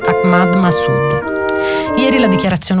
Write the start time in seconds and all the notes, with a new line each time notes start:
0.00 A3 F4 C5 F5
0.63 A#3 A#4 D5
1.21 D#4 G4 A#4
1.84 D4 A4 C5
2.14 C4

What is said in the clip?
Ahmad Massoud. Ieri la dichiarazione